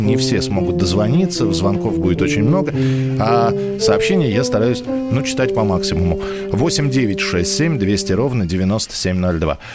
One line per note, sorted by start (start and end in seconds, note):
0.03 0.55 C3
0.55 1.35 F3
1.35 1.62 E3
1.63 1.88 F3
1.88 2.15 E3
2.16 2.70 D3
2.73 3.26 C3
3.26 3.79 G3
3.79 4.31 A3
4.31 4.85 B3
4.86 5.40 C4
5.40 8.23 G3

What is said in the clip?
Не все смогут дозвониться, звонков будет очень много. А сообщения я стараюсь, ну, читать по максимуму. 8 9 6 7 200 ровно 9702.